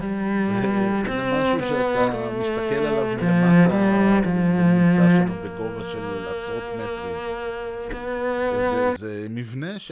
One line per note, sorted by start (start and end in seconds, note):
0.00 1.05 G3
1.07 1.59 C4
1.59 2.11 B3
2.11 3.17 A3
3.21 3.70 F3
3.70 4.22 G3
4.24 5.27 F3
5.27 7.90 A#3
7.92 8.96 B3